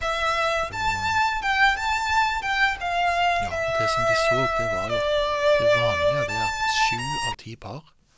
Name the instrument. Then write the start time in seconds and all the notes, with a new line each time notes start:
violin
0.01 E5
0.72 A5
1.41 G5
1.76 A5
2.42 G5
2.80 F5
3.50 E5
4.89 D5
6.28 A5
6.98 A#5